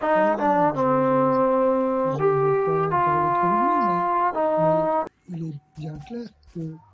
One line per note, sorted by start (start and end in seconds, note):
0.01 0.37 D#4
0.38 0.74 D4
0.74 2.19 C4
2.19 2.90 G4
2.90 4.34 F4
4.34 5.06 D#4